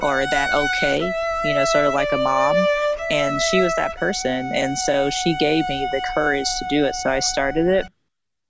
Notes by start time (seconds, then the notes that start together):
0.00 F#5
1.00 E5
1.96 D5
2.98 E5
3.96 F#5